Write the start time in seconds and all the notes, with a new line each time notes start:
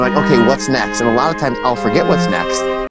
0.00 G3 D#4 A#4 D#5
0.56 G#3 G#4 C5
1.44 A#4
1.72 G3 G#4 C5 F5
2.03 F3
2.29 C4 G4 D#5